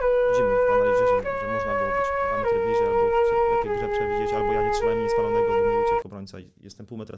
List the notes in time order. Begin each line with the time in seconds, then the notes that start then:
0.00 B4
1.24 C#5
2.44 A#4
3.64 G#4
4.80 A#4